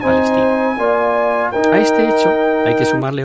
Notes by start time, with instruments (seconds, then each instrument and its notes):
0.00 tuba C4, trombone D#4, horn C5, trumpet G#5
0.77 tuba A#3, trombone F4, horn D5
1.51 trombone D#4, tuba D#4, horn A#4, trumpet G5